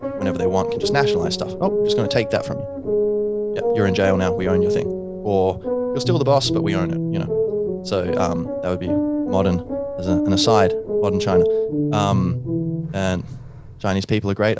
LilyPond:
\new Staff \with { instrumentName = "tuba" } { \time 4/4 \tempo 4 = 149 cis'8 c'8 ais4 gis4 fis4 | gis4 cis'2 gis4~ | gis4 ais4 b8 ais8 gis4 | fis2 b4 b,4 |
e2 a8 gis8 fis4 | b4 cis'4 d'4 b4 | cis'4 d'4 a4 gis4 | a4 d4 b,4 e4 | }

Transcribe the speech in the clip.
whenever they want, can just nationalize stuff. Oh, we're just going to take that from you. Yep, you're in jail now. We own your thing, or you're still the boss, but we own it. You know, so um, that would be modern as a, an aside, modern China. Um, and Chinese people are great.